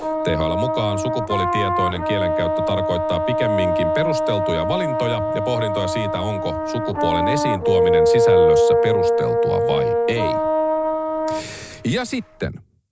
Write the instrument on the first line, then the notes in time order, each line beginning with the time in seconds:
trombone
0.00 D#4
1.29 F4
1.94 D#4
6.95 D4
7.59 A#3
10.15 D#4